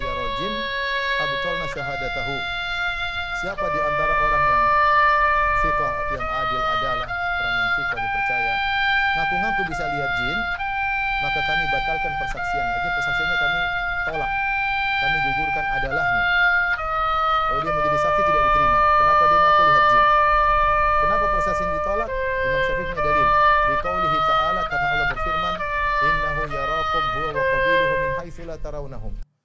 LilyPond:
\new Staff \with { instrumentName = "oboe" } { \time 4/4 \tempo 4 = 68 cis''2 f''2 | d''2. dis''4 | f''4 g''2 f''4 | g''2 f''2 |
g''2 f''4 dis''4 | d''1~ | d''4 c''4 d''4 dis''4 | f''8 dis''8 d''4 dis''4 c''4 | }